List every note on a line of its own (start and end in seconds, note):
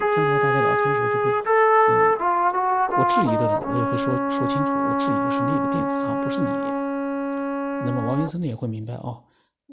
0.00 1.44 G#4
1.45 2.17 A4
2.19 2.53 F4
2.53 2.89 F#4
2.90 3.25 F4
3.25 3.61 D#4
3.62 8.31 C#4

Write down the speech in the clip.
这样的话，大家聊天的时候就会，嗯，我质疑的人，我也会说说清楚，我质疑的是那个电子仓，不是你。那么王医生呢也会明白哦，